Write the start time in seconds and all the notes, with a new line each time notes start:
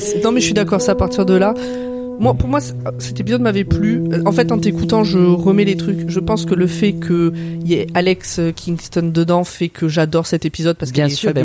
0.00 G#3
0.34 E3
0.74 B3
2.21 B2
3.67 E3